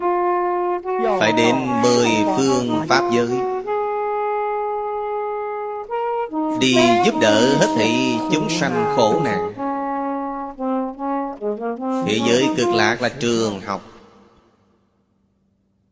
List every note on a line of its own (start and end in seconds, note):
0.00 0.81 F4
0.82 1.21 F#4
1.21 1.61 D#4
1.62 2.02 C#4
2.02 2.42 D#4
2.42 2.63 C#4
2.65 2.85 D#4
2.85 3.25 F4
3.25 3.63 F#4
3.63 5.86 G#4
5.88 6.28 A#4
6.28 6.68 D#4
6.68 7.07 F4
7.07 8.69 D#4
8.70 9.51 G#4
9.52 10.54 C#4
10.55 10.95 C4
10.95 11.35 C#4
11.37 11.58 G#3
11.58 11.77 A#3
11.77 12.14 C4
12.14 12.34 C#4
12.37 12.57 D#4
12.57 12.97 F4